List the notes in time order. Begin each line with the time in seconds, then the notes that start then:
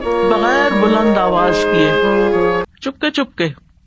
0.00 A#3 F4 A#4 C#5
0.34 G#3
0.69 G3 D#4
1.01 D#3
1.34 G#3 G#4 C5
2.01 G3 F4
2.31 F3 C#5